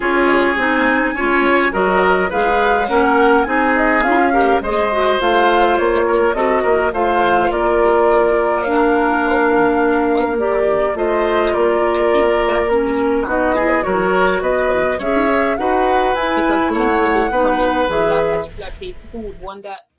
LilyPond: <<
  \new Staff \with { instrumentName = "flute" } { \time 4/4 \tempo 4 = 104 cis''4 gis''2 dis''4 | f''4 fis''4 gis''8 dis''8 f''4 | dis''4 f''4 cis''4 dis''4 | f''4 d''2 f''4~ |
f''2 d''4 dis''4 | d''2 ais'4 dis''4 | cis''4 dis''4 e''4 fis''4 | gis''4 fis''2 e''4 | }
  \new Staff \with { instrumentName = "oboe" } { \time 4/4 gis'2 cis''4 ais'4 | b'4 ais'4 gis'4. ais'8 | c''2~ c''8 ais'8 a'8 ais'8 | c''4 ais'2.~ |
ais'2. c''4 | ais'2. fis'8 gis'8 | ais'4 b'4 cis''4 b'4~ | b'4 cis''4 b'2 | }
  \new Staff \with { instrumentName = "clarinet" } { \time 4/4 f'4 dis'4 f'4 fis'4 | gis'4 cis'4 dis'4 f'8 g'8 | gis'8 fis'8 f'2 fis'4 | f'2. d'4~ |
d'2 g'4 f'4~ | f'2 cis'4 dis'8 e'8 | fis'2 gis'4 fis'4 | e'2 dis'4 gis'4 | }
  \new Staff \with { instrumentName = "bassoon" } { \time 4/4 cis'4 c'4 cis'4 fis4 | gis4 ais4 c'4 cis'4 | gis4 a4 ais4 c'8 ais8 | a4 ais2.~ |
ais2. a4 | ais2. b4 | fis4 b4 cis'4 dis'4 | e'4 a4 b4 e4 | }
>>